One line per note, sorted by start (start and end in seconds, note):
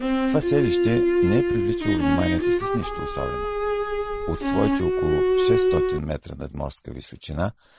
0.00 0.40 C4
0.42 1.81 F4
1.81 1.99 D#4
1.99 2.19 C#4
2.20 2.40 D#4
2.40 2.60 F4
2.60 2.80 G4
2.82 4.41 G#4
4.41 4.79 C#4
4.79 5.98 F#4